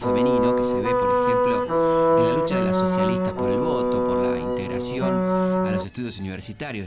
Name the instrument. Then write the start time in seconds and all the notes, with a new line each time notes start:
bassoon
0.02 B2
0.83 B3
1.67 E3
2.49 F#3
3.34 B2
5.00 F#3